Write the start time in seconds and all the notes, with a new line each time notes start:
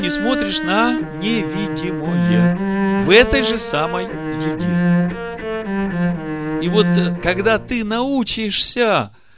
0.00 D4
0.51 D#4
1.01 D#3
2.05 F3
2.56 G3
3.06 A3
3.56 A#3
4.12 D#3
4.58 F3
5.11 A#3
5.40 A3
5.65 G3
5.91 F3
6.15 D#3
6.65 F3
7.17 A#2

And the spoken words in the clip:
не смотришь на невидимое. В этой же самой еде. И вот э, когда ты научишься,